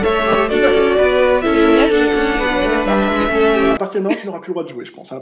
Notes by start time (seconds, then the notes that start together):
0.00 A3 A4 C#5 E5
0.26 G4
0.49 D4 F#4 A4 D5
0.74 C#4
0.97 B3 B4
1.41 C#4 E4 A4 E5
1.89 D4 F#5
2.14 C#4
2.37 B3 B4
2.62 A3
2.85 G3 E5
3.08 G#3
3.29 A3 C#4 A4
3.54 G4